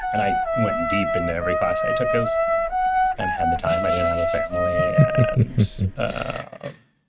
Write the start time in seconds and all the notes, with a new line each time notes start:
0.00 F#5
0.45 E5
1.38 D#5
2.23 E5
2.69 F#5
3.18 G#5
3.36 F#5
3.62 E5
4.49 D#5